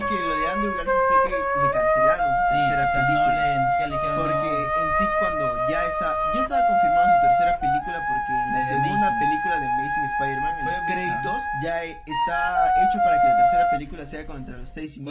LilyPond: \new Staff \with { instrumentName = "flute" } { \time 4/4 \tempo 4 = 139 cis''2 c''4 cis''4 | dis''4 f''2.~ | f''4 dis''2.~ | dis''2. f''4~ |
f''4. fis''8 gis''2~ | gis''1~ | gis''1 | ais''8 gis''8 fis''4 f''2 | }